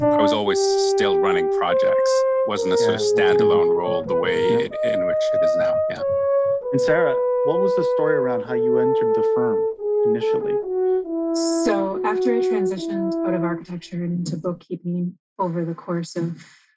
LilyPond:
\new Staff \with { instrumentName = "horn" } { \time 4/4 \tempo 4 = 141 d'4 g'2. | c''2 ais'4 gis'4~ | gis'4 cis''8 b'8 ais'4 dis''4~ | dis''2 cis''4. b'8~ |
b'1 | a'2. gis'4 | a'8 gis'8 fis'4 e'2 | fis'2 e'2 | }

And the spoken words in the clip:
I was always still running projects wasn't a sort of standalone okay. role the way yeah. it, in which it is now. Yeah. And Sarah, what was the story around how you entered the firm initially? So after I transitioned out of architecture and into bookkeeping over the course of